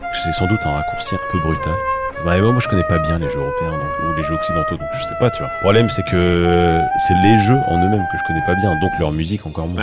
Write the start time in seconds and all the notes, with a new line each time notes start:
0.01 F5
1.05 C#5
1.58 C5
2.14 C#5
2.63 D#5
3.20 B4
3.71 C#5
4.21 D#5
4.78 E5
6.42 F#5
6.90 G5
7.42 F#5
7.96 G5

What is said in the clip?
C'est sans doute un raccourci un peu brutal. Ouais, moi, moi, je connais pas bien les jeux européens donc, ou les jeux occidentaux, donc je sais pas, tu vois. Le problème, c'est que c'est les jeux en eux-mêmes que je connais pas bien, donc leur musique encore moins.